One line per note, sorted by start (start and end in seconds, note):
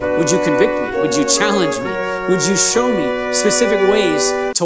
0.00 0.89 B3
0.00 0.90 D4
0.00 1.36 F#4
0.00 0.91 B4
0.90 1.81 A#3
0.90 1.80 C#4
0.90 2.71 C#5
1.36 1.81 G#4
1.80 2.73 F#3
1.80 3.62 F#4
1.80 2.72 A#4
2.71 4.53 B3
2.71 4.53 B4
2.71 4.53 D5
3.62 4.53 G4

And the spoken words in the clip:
would you convict me? Would you challenge me? Would you show me specific ways to